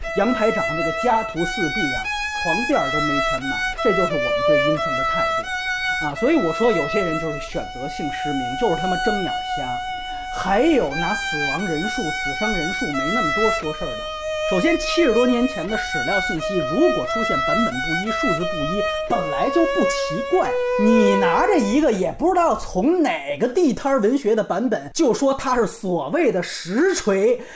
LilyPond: \new Staff \with { instrumentName = "violin" } { \time 4/4 \tempo 4 = 88 e''2 fis''4 gis''4 | e''4 fis''8 e''8 d''4 e''4 | fis''4 e''2 fis''4~ | fis''1 |
g''4 fis''2 e''4 | dis''2. fis''4 | dis''4 e''4 fis''8 e''8 dis''4 | cis''2 b'2 | }